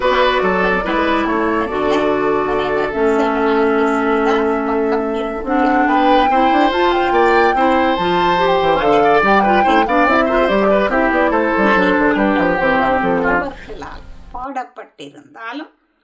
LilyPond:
<<
  \new Staff \with { instrumentName = "flute" } { \time 4/4 \tempo 4 = 143 d''2. cis''4 | d''2. e''4~ | e''1~ | e''4 fis''4 g''2 |
a''8 g''2~ g''8 a''4~ | a''16 g''8. f''4 g''4. f''8 | e''4 d''4 e''8 d''8 c''4~ | c''4 b'4 c''4 a'4 | }
  \new Staff \with { instrumentName = "oboe" } { \time 4/4 b'4 a'4 b'4 a'4~ | a'1~ | a'1~ | a'2 b'4 c''4~ |
c''4 d''4 c''2~ | c''4. d''4 b'8 c''8 d''8~ | d''8 c''4 b'8 g'4 a'4~ | a'4 g'2~ g'8 f'8 | }
  \new Staff \with { instrumentName = "clarinet" } { \time 4/4 fis'2 e'2 | fis'2. cis'4~ | cis'1~ | cis'4 d'2 e'4 |
f'2 e'4 f'4 | g'4 a'4 g'8 f'8 e'8 d'8 | e'8 f'8 g'4 e'2 | d'2 c'2 | }
  \new Staff \with { instrumentName = "bassoon" } { \time 4/4 b4 fis4 gis4 a4 | d2. a4~ | a1~ | a4 c'4 b4 c'8 d'8 |
f'4 ais4 c'4 f4~ | f8 e8 d4 g4 a8 b8 | c'4 g4 c'8 b8 a8 g8 | fis8 d8 g8 f8 e8 c8 f4 | }
>>